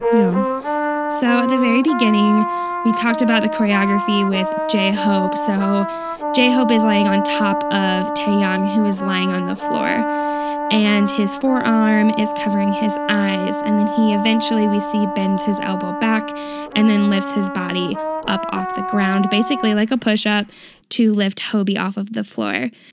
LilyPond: \new Staff \with { instrumentName = "trombone" } { \time 4/4 \tempo 4 = 97 ais8 c'8 d'4 c'4 f'4~ | f'4 dis'4 f'4 dis'4 | d'4 e'4 d'2~ | d'2~ d'8 cis'4 d'8~ |
d'4. cis'4 d'4.~ | d'1~ | d'2. cis'4~ | cis'4 dis'8 e'8 fis'2 | }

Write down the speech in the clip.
Yeah. So at the very beginning, we talked about the choreography with J Hope. So J Hope is laying on top of Taehyung, who is lying on the floor. And his forearm is covering his eyes. And then he eventually, we see, bends his elbow back and then lifts his body up off the ground, basically like a push up to lift Hobi off of the floor.